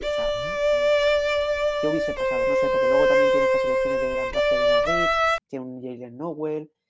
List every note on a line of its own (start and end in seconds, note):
0.02 2.16 D5
2.16 4.32 C5
4.33 4.86 D5
4.86 5.38 E5